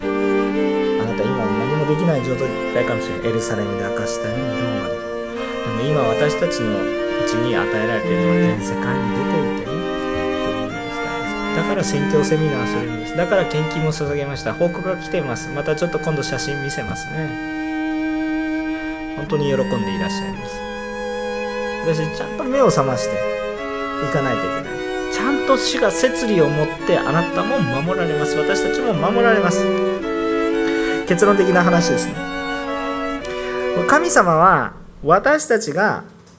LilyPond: <<
  \new Staff \with { instrumentName = "violin" } { \time 4/4 \tempo 4 = 56 g'8 a'8 ais'4 c''4 d''4~ | d''4 dis''4 d''4 c''4 | ais'4 dis''4 f''4 g''4 | f''4 g''2.~ |
g''2 ais''4 gis''4~ | gis''4 dis''4 e''4 fis''4 | gis''4 a''8 gis''8 fis''4 d''4 | e''8 fis''8 g''4 fis''8 e''8 d''4 | }
  \new Staff \with { instrumentName = "violin" } { \time 4/4 d'4 g'4 f'2~ | f'4 c''4. ais'4 a'8 | ais'4 g'4 ais'2~ | ais'1~ |
ais'2. b'4~ | b'4 c''4 cis''4 b'4~ | b'4 cis''4 a'4 b'4 | a'4 b'4 cis''4 b'4 | }
  \new Staff \with { instrumentName = "viola" } { \time 4/4 ais8 c'8 d'4 c'4 ais4 | c'8 ais4 a8 f'4. dis'8 | d'4 dis'4 d'4 dis'4~ | dis'8 d'8 dis'2.~ |
dis'1~ | dis'4 gis'2 fis'4 | e'2 fis'4 g'8 fis'8 | e'4 d'4 cis'4 fis'4 | }
  \new Staff \with { instrumentName = "cello" } { \time 4/4 g2 a4 ais4~ | ais4 c'4 d'8 dis'8 f'8 f8 | g4 c'4 ais8 gis8 g8 gis8 | ais4 dis2. |
dis'2 g4 gis4~ | gis2 cis'4 dis'4 | e'4 cis'4 d'4 g4 | cis'4 b4 ais4 b4 | }
>>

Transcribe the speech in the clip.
あなた今何もできない状態かもしれない。エルサレムで明かしたようにローマでも。でも今私たちのうちに与えられているのは全世界に出ていてね。福音を述べ伝えなさい。だから宣教セミナーするんです。だから献金も捧げました。報告が来てます。またちょっと今度写真見せますね。本当に喜んでいらっしゃいます。私ちゃんと目を覚ましていかないといけないです。ちゃんと主が摂理を持ってあなたも守られます。私たちも守られます。結論的な話ですね。神様は私たちが